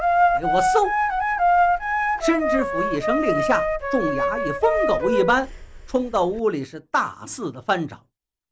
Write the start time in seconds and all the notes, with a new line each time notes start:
0.00 F5
0.41 F#5
0.83 G#5
1.10 F#5
1.20 G#5
1.38 F5
1.79 G#5
2.20 E5
2.39 D#5
2.59 C#5
2.99 D#5
3.80 C#5
4.61 D#5
4.99 B4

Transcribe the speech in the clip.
给我搜！申知府一声令下。众衙役疯狗一般冲到屋里，是大肆的翻找，